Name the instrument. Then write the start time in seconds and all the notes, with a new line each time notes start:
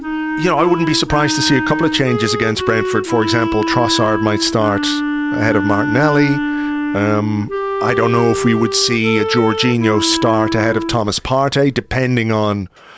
clarinet
0.00 D#4
0.53 E4
1.06 D#4
2.03 G#4
2.56 F#4
3.05 E4
4.57 D4
7.48 G4
9.00 A4
9.76 E4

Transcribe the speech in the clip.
you know, I wouldn't be surprised to see a couple of changes against Brentford. For example, Trossard might start ahead of Martinelli. Um, I don't know if we would see a Jorginho start ahead of Thomas Partey, depending on